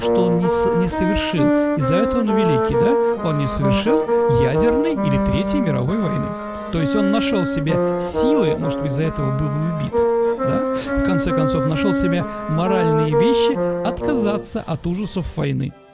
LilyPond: \new Staff \with { instrumentName = "bassoon" } { \time 4/4 \tempo 4 = 133 ais,4 ais4 dis'4 d'4 | c'4 a4 ais4 gis4 | g8 dis8 ais4 dis4 g4~ | g4 gis2 cis'4~ |
cis'4 f4 dis4 cis4 | gis2 ais4 c'4 | cis'4 c'4 cis'4 gis4 | a4 ais4 f4 ais,4 | }